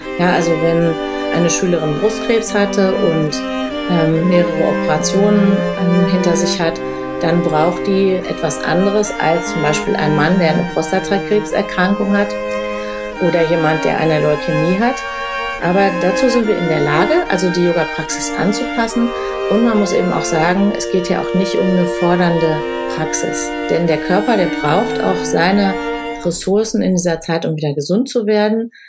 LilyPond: <<
  \new Staff \with { instrumentName = "violin" } { \time 4/4 \tempo 4 = 73 c''4 d''4 dis''4 d''4 | dis''8 d''8 c''4 d''2 | c''2 dis''4 f''4 | g''2 dis''2 |
g''4 gis''4 g''4 gis''4 | f''4 g''4 f''4 dis''4 | f''4 d''2. | f''4 fis''2 f''4 | }
  \new Staff \with { instrumentName = "violin" } { \time 4/4 g'1~ | g'4 c''2 b'4 | g'2. ais'4~ | ais'2 c''2 |
ais'4 c''4 cis''4 c''4 | ais'2. c''4~ | c''4 ais'2.~ | ais'2 a'4 ais'4 | }
  \new Staff \with { instrumentName = "viola" } { \time 4/4 dis'4 d'4 c'4 b4 | c'8 d'8 dis'4 gis'4 g'8 f'8 | dis'2. d'4 | dis'1~ |
dis'2 ais'4 dis'4 | f'4 dis'4 d'4 g'4 | f'1~ | f'4 dis'8 d'8 c'4 d'4 | }
  \new Staff \with { instrumentName = "cello" } { \time 4/4 c'4 b4 a4 g4 | c'8 ais8 gis8 g8 f4 g4 | c2 c'4 ais8 gis8 | g8 f8 dis4 gis2 |
dis'8 cis'8 c'4 ais4 c'4 | d'4 dis'4 ais2 | a4 ais2~ ais8 c'8 | d'4 dis'4 dis4 ais4 | }
>>